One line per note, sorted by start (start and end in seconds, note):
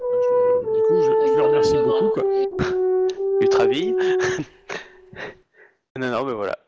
0.00 0.63 B4
0.63 2.18 A4
2.18 2.50 G4
2.51 3.15 F#4
3.15 3.77 G4
3.77 4.40 F#4